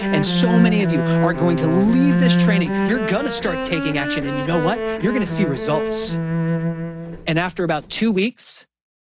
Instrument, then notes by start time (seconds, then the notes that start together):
cello
0.00 G3
0.25 F3
0.83 E3
1.33 C3
1.86 F3
2.65 G3
2.92 A3
3.15 A#3
3.44 C4
3.71 C#4
3.95 D4
4.25 C4
4.49 B3
4.74 A3
5.01 G#3
5.28 E3
5.55 A3
6.07 E3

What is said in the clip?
And so many of you are going to leave this training. You're going to start taking action. And you know what? You're going to see results. And after about two weeks,